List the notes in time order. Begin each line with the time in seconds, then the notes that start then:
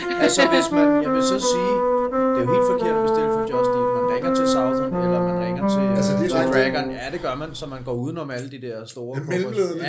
0.00 F4
0.36 E4
0.70 D4
1.04 C4
1.40 B3
2.10 C4
2.44 B3
2.78 A3
3.50 B3
4.21 C4
4.90 F3
5.59 G3
6.27 C3